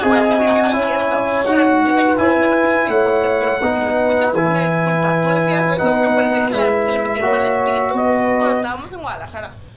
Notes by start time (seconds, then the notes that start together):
0.00 C4 G#4 D#5 G#5
0.38 F#4
0.72 C#4 E4 C#5
1.45 D#4 F#4 F#5
1.84 B4
2.17 E4 G#5
2.88 A3 C#5 F#5
3.61 B3 D#4 B4
4.32 E3 E4 G#5
5.77 B3 D#4 F#5
6.52 G#3 E4 E5
7.21 A#3 F#4 C#5
7.93 B3 B4 D#5